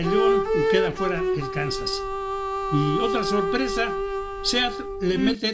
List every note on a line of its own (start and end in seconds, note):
0.03 0.45 G4
0.45 0.92 A4
0.96 1.14 G4
1.14 1.38 F#4
1.40 5.12 G4
5.12 5.34 C4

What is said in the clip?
el León y queda fuera el Kansas. Y otra sorpresa, Seat le mete